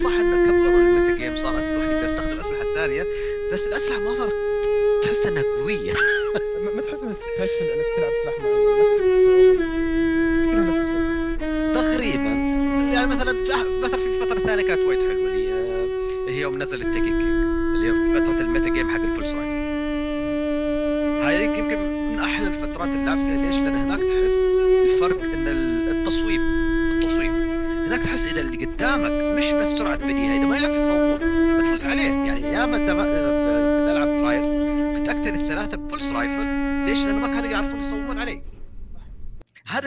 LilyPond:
\new Staff \with { instrumentName = "viola" } { \time 4/4 \tempo 4 = 50 f'4 dis'4 gis'2~ | gis'2 ais'4 gis'8 fis'8 | e'4. dis'8 cis'4 fis'4~ | fis'2 e'2 |
d'2. cis'4 | fis'4 e'2. | d'4 cis'8 d'8 e'8 cis'8 d'4~ | d'2 cis'2 | }